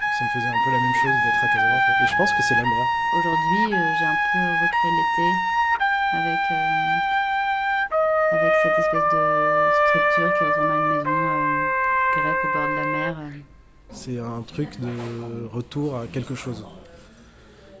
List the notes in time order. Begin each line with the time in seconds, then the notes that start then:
0.00 G#5
0.53 A#5
1.06 G#5
1.57 G5
2.10 G#5
2.63 A#5
3.70 G#5
4.72 A#5
5.79 G5
7.90 D#5
8.94 D5
11.05 C5